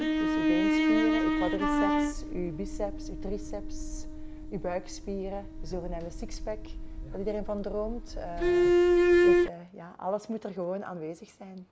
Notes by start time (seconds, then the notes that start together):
0.00 D#4
1.59 D4
2.12 D#4
8.41 F4